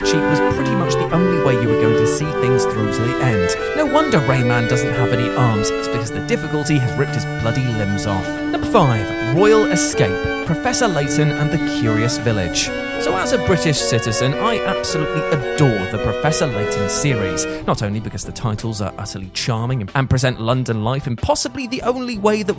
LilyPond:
<<
  \new Staff \with { instrumentName = "violin" } { \time 4/4 \tempo 4 = 109 g'4. a'8 b'4 a'4 | g'4 e''2 fis''4~ | fis''4 e''2 fis''4~ | fis''1 |
g''4 fis''4 g''4 fis''4~ | fis''4. e''8 fis''2~ | fis''4 cis''4 d''4 cis''4 | fis''4 dis''4 e''4 dis''4 | }
  \new Staff \with { instrumentName = "clarinet" } { \time 4/4 d'4 e'8 fis'8 g'4 fis'4 | g'2 c''8 b'8 a'4 | b'2 a'2~ | a'1~ |
a'1~ | a'2. cis''4 | d''4 cis''4 b'4 ais'4 | cis''4 b'2 ais'4 | }
  \new Staff \with { instrumentName = "cello" } { \time 4/4 b4 c'4 d'2 | b4 e'4 a'8 g'8 fis'8 e'8 | d'2 cis'4 d'4~ | d'1 |
e'4 d'4 cis'4 d'4~ | d'2. cis'4 | b4 fis'2.~ | fis'2 b4 dis'4 | }
  \new Staff \with { instrumentName = "tuba" } { \time 4/4 g4 c4 g4 d4 | g4 c'8 b8 a4 d'8 cis'8 | b8 a8 g4 a4 d4~ | d2. d'4 |
cis'4 d'4 a4 d'4 | d4 d'4. cis'8 b8 ais8 | b4 ais4 b4 fis4 | ais4 b8 ais8 gis4 fis4 | }
>>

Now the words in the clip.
cheat was pretty much the only way you were going to see things through to the end. No wonder Rayman doesn't have any arms, it's because the difficulty has ripped his bloody limbs off. Number 5 Royal Escape Professor Layton and the Curious Village. So, as a British citizen, I absolutely adore the Professor Layton series, not only because the titles are utterly charming and present London life in possibly the only way that